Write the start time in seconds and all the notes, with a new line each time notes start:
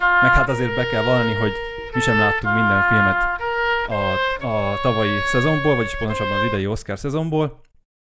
0.00 F4
0.47 A#4
1.92 A4
2.43 F4
3.39 A#4
3.90 C5
4.40 C#5
6.08 C5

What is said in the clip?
meg hát azért be kell vallani, hogy mi sem láttunk minden filmet a, a tavalyi szezonból, vagyis pontosabban az idei Oscar szezonból,